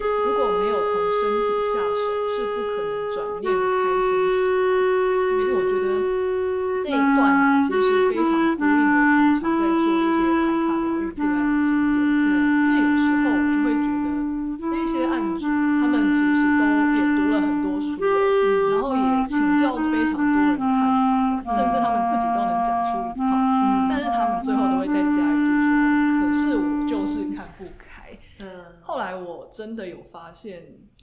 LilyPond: \new Staff \with { instrumentName = "clarinet" } { \time 4/4 \tempo 4 = 70 gis'1 | fis'1 | cis'4 fis'8 e'8 d'4 e'4~ | e'4 d'2.~ |
d'4 e'4 d'2~ | d'4 g'4 c'8 d'8 dis'8 d'8 | c'4 ais2 c'4 | ais8 c'8 d'2. | }